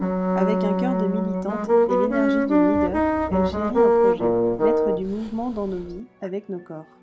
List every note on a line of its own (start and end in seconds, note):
0.00 1.46 F#3
1.46 1.67 G#3
1.67 1.87 A#3
1.87 2.08 B3
2.09 2.48 C#4
2.48 2.90 D4
2.93 3.30 D#4
3.30 3.51 F#3
3.51 3.72 G#3
3.73 4.15 A#3
4.19 4.57 A#2
4.57 4.99 D#3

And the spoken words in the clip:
Avec un cœur de militante et l'énergie d'une leader, elle chérit un projet, mettre du mouvement dans nos vies avec nos corps.